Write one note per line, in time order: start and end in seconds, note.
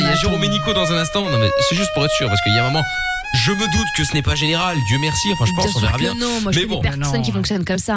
0.00 0.23 E5
0.23 1.24 D#5
1.24 1.75 C#5
1.76 2.26 D#5
2.26 2.74 F5
2.74 3.23 F#5
3.23 4.24 G#5
4.28 6.30 A#5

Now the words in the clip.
Il y a. Jérôme et Nico dans un instant. Non, mais c'est juste pour être sûr parce qu'il y a un moment. Je me doute que ce n'est pas général. Dieu merci. Enfin, je pense, Bien on verra bien. non, moi je mais bon. personne qui fonctionne comme ça.